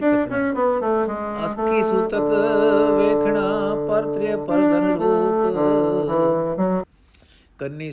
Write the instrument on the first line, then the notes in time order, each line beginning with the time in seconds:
bassoon
0.00 D4
0.29 C#4
0.54 B3
0.80 A3
1.06 G#3
1.56 A3
2.13 D3
4.47 D4
4.99 A3
5.53 D3
6.06 E3
6.56 F#3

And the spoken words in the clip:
ਤੱਕਣਾ। ਅੱਖੀ ਸੂਤਕ ਵੇਖਣਾ ਪਰਤ੍ਰਿਯ ਪਰਧਨ ਰੂਪ। ਕੰਨੀ